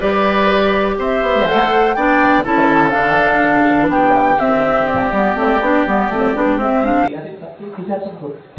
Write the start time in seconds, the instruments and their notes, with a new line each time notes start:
0.00 bassoon G3, clarinet G4, oboe B4, flute D5
0.98 bassoon C4, oboe C5, flute E5
1.22 bassoon B3
1.46 bassoon A3, clarinet A4, flute F#5
1.94 bassoon B3, clarinet D4, oboe D5, flute G5
2.43 bassoon C#4, clarinet E4, oboe A4, flute A5
2.89 clarinet D4, bassoon D4, flute F5
3.88 bassoon B3, oboe G4, flute G5
4.39 bassoon C4, clarinet C4, flute E5
4.87 flute D5
5.12 bassoon G3, clarinet B3
5.35 bassoon A3, clarinet C4
5.60 bassoon B3, clarinet D4
5.86 bassoon G3, clarinet B3
6.09 bassoon A3, clarinet C4
6.35 bassoon B3, clarinet D4
6.57 bassoon C4, clarinet C4, flute E5
6.83 clarinet D4, flute F5